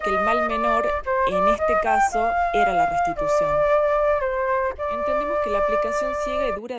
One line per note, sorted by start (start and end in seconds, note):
0.00 0.49 D#5
0.49 1.01 D5
1.05 1.31 C5
1.31 1.57 D5
1.58 1.84 D#5
1.84 2.11 G5
2.11 3.16 F5
3.16 4.20 D5
4.20 4.73 C5
4.78 6.59 D5